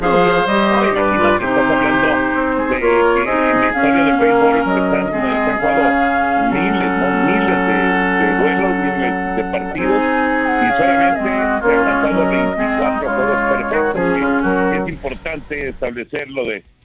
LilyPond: <<
  \new Staff \with { instrumentName = "flute" } { \time 4/4 \tempo 4 = 129 f''4 dis''4 d''4 c''4~ | c''2 cis''4 dis''4 | f''2 dis''2 | f''2 fis''2~ |
fis''1~ | fis''4 gis''4. fis''8 f''4 | dis''4 cis''4 dis''2 | cis''2 gis'4 ais'4 | }
  \new Staff \with { instrumentName = "oboe" } { \time 4/4 c''2 b'4 g'4~ | g'4. gis'8 ais'4 gis'4~ | gis'4 ais'2 gis'4~ | gis'2 a'2~ |
a'1~ | a'4 gis'2.~ | gis'8 fis'8 f'4 ais'4 gis'8 dis'8 | f'4. fis'8 gis'8 f'8 fis'4 | }
  \new Staff \with { instrumentName = "clarinet" } { \time 4/4 gis'4 g'4. f'8 dis'4~ | dis'2 f'4 dis'4 | cis'2. c'4 | cis'1~ |
cis'1~ | cis'4 dis'2 cis'4 | c'4 cis'2 c'4 | gis2 cis'2 | }
  \new Staff \with { instrumentName = "bassoon" } { \time 4/4 f4 g4 g,4 c4~ | c4 c'4 ais4 c'4 | cis'4 ais4 fis4 gis4 | cis2 fis2~ |
fis1~ | fis4 c'2 cis'4 | gis4 ais8 gis8 fis4 gis4 | cis4. dis8 f8 cis8 fis4 | }
>>